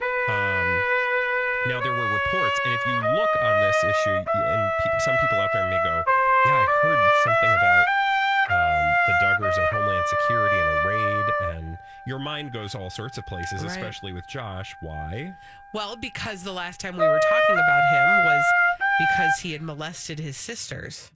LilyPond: \new Staff \with { instrumentName = "trumpet" } { \time 4/4 \tempo 4 = 99 b'2. cis''4~ | cis''4 dis''2 e''4~ | e''2 c''4 d''4 | e''8 f''8 g''4 f''4. dis''8 |
d''2. g''4~ | g''1~ | g''1 | dis''4 f''2 g''4 | }